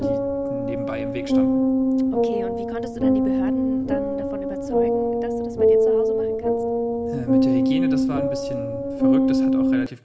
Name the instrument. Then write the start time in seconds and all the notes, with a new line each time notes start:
tuba
0.00 C#4
1.29 C4
2.14 A#3
3.00 C4
3.87 C#4
4.70 A#3
5.57 A3
6.42 A#3
7.27 C4
8.14 C#4
8.99 C4